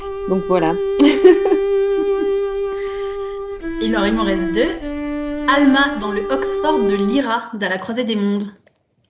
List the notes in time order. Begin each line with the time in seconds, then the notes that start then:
0.00 G4
3.61 E4
4.81 D4
6.01 G4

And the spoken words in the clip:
Donc voilà. Et alors, il m'en reste deux. Alma dans le Oxford de Lyra, dans la croisée des mondes.